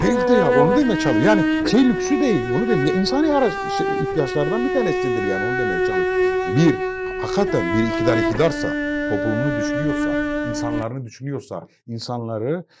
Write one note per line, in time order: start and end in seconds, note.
0.00 0.81 B3
0.81 1.64 D#4
1.67 3.32 F#4
3.32 4.15 G4
4.15 7.48 F#4
7.48 8.31 E4
8.36 10.83 D4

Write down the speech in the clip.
Değil de ya onu demeye çalışıyor. Yani şey lüksü değil. Bunu demeye. İnsani ara şey, ihtiyaçlardan bir tanesidir yani onu demeye çalışıyor. Bir, hakikaten bir iktidar iktidarsa, toplumunu düşünüyorsa, insanlarını düşünüyorsa, insanları